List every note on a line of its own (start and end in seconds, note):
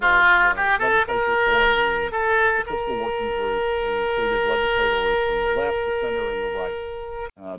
0.01 0.54 F4
0.56 0.78 G4
0.78 1.05 A4
1.07 2.11 A#4
2.11 2.65 A4
2.66 7.30 A#4